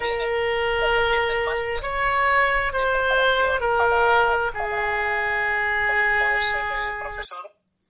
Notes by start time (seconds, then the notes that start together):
0.00 A#4
1.81 C#5
2.72 C5
3.60 A#4
4.54 G#4